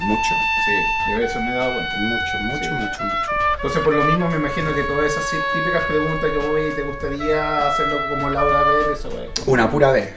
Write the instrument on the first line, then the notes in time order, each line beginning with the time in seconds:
oboe
0.00 A5
1.20 F#5
2.98 E5
3.26 D5
3.57 C#5
3.89 D5
4.18 C#5
7.18 E5
8.36 D5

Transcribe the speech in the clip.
mucho, Sí, yo eso me he dado cuenta. mucho, mucho, Sí. mucho, mucho. Entonces, por lo mismo, me imagino que todas esas sí- típicas preguntas que voy te gustaría hacerlo como Laura Bell, eso es. Una pura vez,